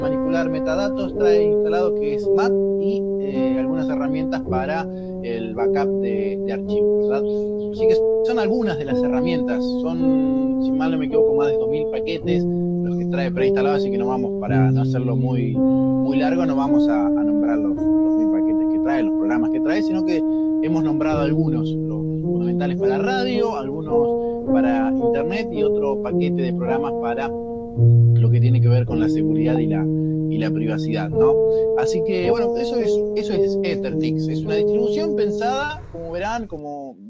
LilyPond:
\new Staff \with { instrumentName = "tuba" } { \time 4/4 \tempo 4 = 54 c'4 gis4 g4 c'4 | fis4 g4 gis4 a4 | b4 c'4 a4 f4 | g4 c4 c'4 d'4 |
dis'2. dis4 | f8 g8 gis8 ais8 c'8 ais8 gis8 f8 | ais4 ais,4 dis2 | a4 ais8 gis8 g8 dis8 gis4 | }